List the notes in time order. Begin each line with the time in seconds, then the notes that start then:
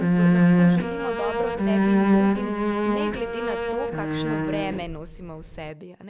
0.00 F3
0.81 A#3
1.58 G3
2.36 G#3
3.14 A#3
3.92 D#3